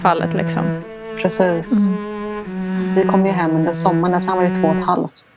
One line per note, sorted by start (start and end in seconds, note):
0.00 0.81 E3
0.82 1.63 A3
1.64 2.45 G#3
2.45 3.25 F#3
3.25 4.06 E3
4.06 4.87 F#3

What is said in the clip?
fallet. Liksom. Precis. Vi kom ju hem under sommaren, alltså han var ju två och ett halvt.